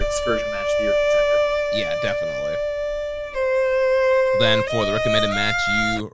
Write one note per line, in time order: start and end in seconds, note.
0.00 3.33 D5
3.34 4.67 C5
4.67 5.31 D#5
5.31 5.98 F5